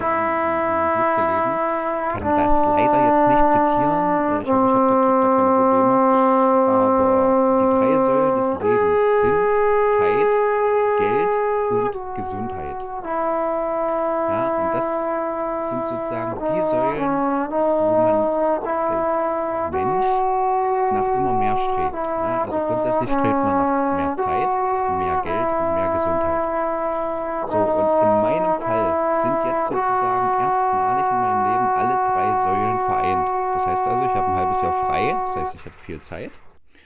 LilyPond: \new Staff \with { instrumentName = "trombone" } { \time 4/4 \tempo 4 = 54 e'2 d'2 | c'2.~ c'8. gis'16~ | gis'2~ gis'8. fis'4 e'16~ | e'2~ e'8. dis'8 cis'8 dis'16~ |
dis'8. e'4 fis'2 e'16~ | e'16 dis'8 cis'4 fis'4 e'4~ e'16~ | e'8. dis'4 e'4 fis'4~ fis'16~ | fis'1 | }